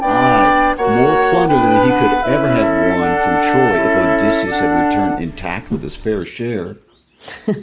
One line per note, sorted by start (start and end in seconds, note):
0.00 0.75 B3
0.00 0.77 D4
0.00 0.75 D5
0.00 0.74 G5
0.75 1.50 A#3
0.75 1.46 F#4
0.75 1.48 C#5
0.75 1.48 F#5
1.46 2.24 B3
1.46 2.20 D4
1.46 2.59 B4
1.46 1.85 G5
1.87 2.22 F#5
2.22 2.97 C#4
2.22 2.98 E4
2.22 2.96 E5
2.60 5.20 A4
2.97 3.71 D4
2.97 3.72 D4
2.97 3.71 F#5
3.71 4.45 C#4
3.71 4.46 E4
3.71 4.45 E5
4.45 5.19 D4
4.45 5.21 D4
4.45 5.22 F#5